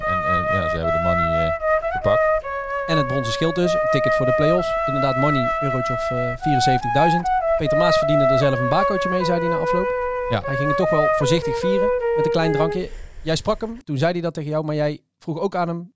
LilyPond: \new Staff \with { instrumentName = "flute" } { \time 4/4 \tempo 4 = 150 dis''2 e''2 | dis''8 e''16 fis''16 dis''4 cis''2~ | cis''4 dis''2~ dis''8 e''8~ | e''1 |
fis''4 gis''4 fis''8 e''8 dis''4 | e''4 cis''2 b'4~ | b'2 cis''4 dis''4 | b'8 ais'8 b'4 ais'4 gis'4 | }